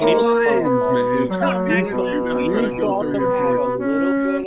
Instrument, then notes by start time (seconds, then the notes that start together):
bassoon
0.00 A#3
0.62 B3
1.28 F#3
1.89 B2
3.17 B3
3.78 C#4